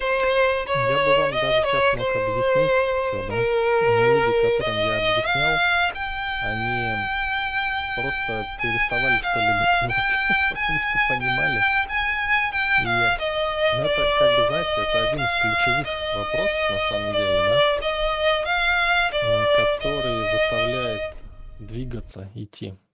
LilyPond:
\new Staff \with { instrumentName = "violin" } { \time 4/4 \tempo 4 = 91 c''4 cis''4 dis''8 cis''8 c''4~ | c''4 ais'2 dis''4 | f''4 g''2.~ | g''4 gis''8 g''8 f''4 g''4 |
gis''4 g''4 gis''4 g''8 f''8 | dis''4 d''4 dis''4 f''4 | dis''2 d''4 dis''4 | f''4 d''4 dis''2 | }